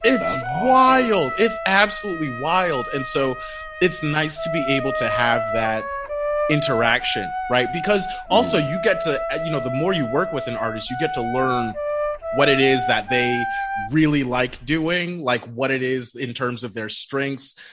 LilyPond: \new Staff \with { instrumentName = "flute" } { \time 4/4 \tempo 4 = 138 e''4 fis''4 e''2 | dis''1~ | dis''2 e''4 dis''4 | e''4 cis''4 d''4 e''4 |
fis''2. e''4~ | e''1~ | e''4 fis''2 d''4 | e''4 fis''4 g''2 | }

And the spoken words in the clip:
It's awesome. wild. It's absolutely wild, and so it's nice to be able to have that interaction, right? Because also mm. you get to, you know, the more you work with an artist, you get to learn what it is that they really like doing, like what it is in terms of their strengths.